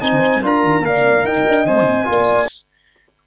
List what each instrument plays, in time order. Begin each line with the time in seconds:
0.00 tuba C4, trombone D#4, horn C5, trumpet G#5
0.42 tuba D4, trombone F4, horn A#4, trumpet A#5
0.81 tuba A#3, trombone A#4, horn D5, trumpet F5
1.23 tuba D#4, horn D#5, trumpet G5
1.48 tuba D4
1.66 tuba C4, trombone C5, trumpet G#5
2.04 tuba A#3, trombone F4
2.10 horn D5